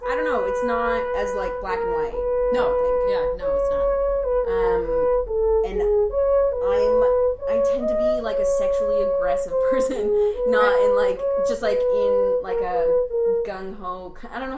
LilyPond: \new Staff \with { instrumentName = "horn" } { \time 4/4 \tempo 4 = 142 b'1 | ais'4 b'2. | cis''2 b'8 ais'4 b'8~ | b'8 a'4 gis'4 cis''4 b'8~ |
b'4. cis''4 dis''4 cis''8~ | cis''2~ cis''8 c''4 gis'8~ | gis'8 b'2 cis''4 b'8~ | b'4. ais'8 b'4 ais'4 | }